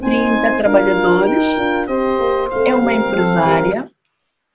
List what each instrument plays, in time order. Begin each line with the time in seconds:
0.00 tuba C4, horn D#4, saxophone C5, oboe G#5
0.64 tuba D4, horn F4, saxophone A#4, oboe F5
1.23 tuba D#4, horn D#4, oboe G5
1.56 tuba D4, horn F4
1.87 tuba C4, horn G4, saxophone C5, oboe D#5
2.19 tuba A#3
2.50 tuba A3, horn C4, oboe F5
2.82 tuba G3, saxophone A#4
3.10 tuba F3, saxophone A4
3.44 tuba G3, saxophone A#4